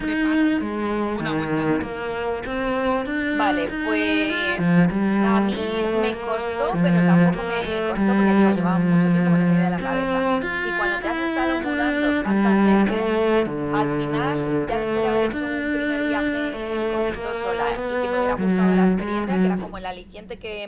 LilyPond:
\new Staff \with { instrumentName = "cello" } { \time 4/4 \tempo 4 = 98 dis'4 gis4 dis4 ais4 | c'4 d'4 dis'4 f'8 f8 | g4 a4 ais4 f4 | ais8 a8 g4 f2 |
c'4 f'4 e'4 d'4 | g4 a4 d2 | a4 d'2 a4 | ais4 b4 fis4 gis8 fis8 | }